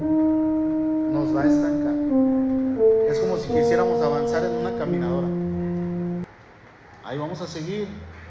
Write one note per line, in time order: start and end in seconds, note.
0.00 1.38 D#4
1.40 2.08 D4
2.08 2.76 C4
2.76 3.45 A3
3.49 4.86 A#3
4.86 6.24 F3